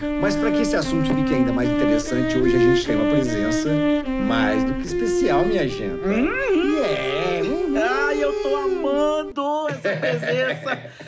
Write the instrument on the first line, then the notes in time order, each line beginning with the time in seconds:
viola
0.00 D4
0.83 C4
1.62 D4
2.06 D#4
2.42 F4
2.86 D4
3.25 D#4
3.65 D4
4.04 C4
4.88 F4
5.68 G4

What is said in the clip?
Mas para que esse assunto fique ainda mais interessante, hoje a gente tem uma presença mais do que especial, minha gente. É. uhum. Ai, eu tô amando essa presença.